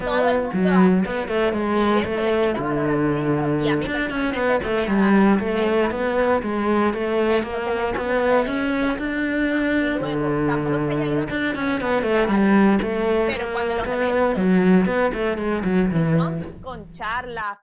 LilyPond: \new Staff \with { instrumentName = "cello" } { \time 4/4 \tempo 4 = 117 b4 fis4 b8 a8 gis4 | a4 d2~ d8 d'8 | cis'8 b8 a8 g4 a4 b8~ | b8 gis4 a4 ais4 b8~ |
b8 cis'4 d'2 d8~ | d2 d'8 cis'8 b8 a8 | g4 a4 ais4 b4 | fis4 b8 a8 gis8 fis8 e4 | }